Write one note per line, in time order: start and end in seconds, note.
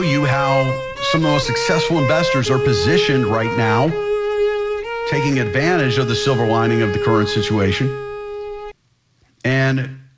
0.00 0.95 C5
0.95 1.20 C#5
1.20 1.43 C5
1.43 1.92 A#4
1.94 2.42 C5
2.44 3.39 G#4
3.39 3.87 A#4
3.89 4.83 G#4
4.83 5.32 A#4
5.33 8.72 G#4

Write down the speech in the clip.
you how some of the most successful investors are positioned right now taking advantage of the silver lining of the current situation and